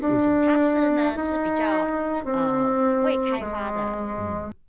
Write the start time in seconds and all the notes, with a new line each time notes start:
0.00 D4
1.15 D#4
2.24 C4
3.40 G#3